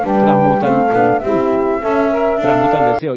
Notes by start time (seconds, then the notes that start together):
0.00 G3 D4 B4
0.06 G5
0.60 A3 C4 A4 F5
0.92 B3 D4
1.18 C4 E4 G4 E5
1.81 C#4 A4 E5
2.10 A#4
2.36 D4 A4 F5
2.70 D5